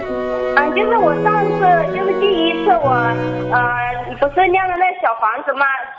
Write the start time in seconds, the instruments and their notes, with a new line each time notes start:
0.00 horn B3, violin F#4, flute D#5
0.07 tuba B3
0.97 tuba E3, violin G#4, flute C#5
1.86 tuba F#3, horn A#3, violin F#4
2.34 violin E4
2.81 tuba B2, horn F#3, violin D#4, flute B4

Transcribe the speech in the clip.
嗯，就是我上次就是第一次我呃不是酿的那小房子嘛。